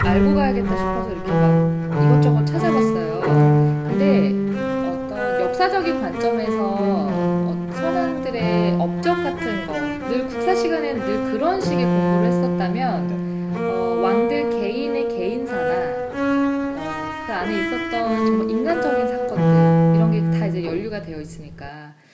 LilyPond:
\new Staff \with { instrumentName = "double bass" } { \time 4/4 \tempo 4 = 93 g4 fis4 e4 d4 | a4 d4 g4 c'4 | b4 c'8 ais8 a8 g8 f4 | c'4 f4 f'8 e'8 d'8 c'8 |
ais4 c'4 f2~ | f4 ais2. | b4 cis'4 dis'4 e'4 | a4 b4 e2 | }